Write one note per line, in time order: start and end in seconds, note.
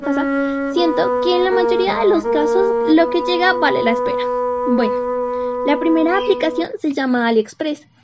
0.01 0.75 C#4
0.75 1.49 B3
1.49 1.86 A#3
1.86 2.23 G#3
2.23 2.95 A#3
2.95 6.65 B3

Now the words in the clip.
casa, siento que en la mayoría de los casos lo que llega vale la espera. Bueno, la primera aplicación se llama AliExpress